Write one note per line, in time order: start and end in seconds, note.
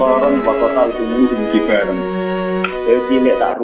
0.00 0.44 G#3
0.00 0.44 B3
0.00 0.91 G#4
0.00 0.88 E5
0.44 0.90 A#3
0.44 0.88 C#4
0.88 1.78 B3
0.88 1.36 D#4
0.88 1.35 F#4
0.88 1.76 D#5
1.35 1.80 E4
1.35 1.79 G#4
1.79 2.69 F#3
1.79 3.54 F#4
1.79 2.66 A#4
1.79 2.67 C#5
2.66 3.54 B3
2.66 3.54 B4
2.66 3.54 D#5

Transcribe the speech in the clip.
wa total tumuhum kibaron. Saya cilik tak